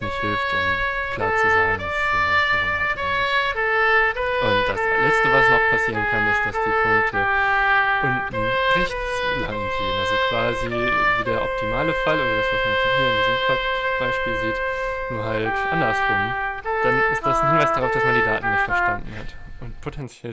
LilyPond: \new Staff \with { instrumentName = "oboe" } { \time 4/4 \tempo 4 = 101 cis''2 a'4 d''4~ | d''4 cis''4 a'4 b'4 | a'2 gis'4 a'4 | g'2 c''4 b'4 |
c''2 d''4 c''4~ | c''1~ | c''2 g'2 | a'4 e'4 a'4 g'8 f'8 | }